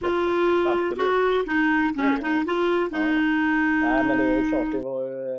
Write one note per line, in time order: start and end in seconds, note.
0.01 0.95 F4
0.95 1.44 F#4
1.45 1.94 D#4
1.94 2.18 C#4
2.21 2.45 D#4
2.45 2.90 F4
2.90 4.83 D#4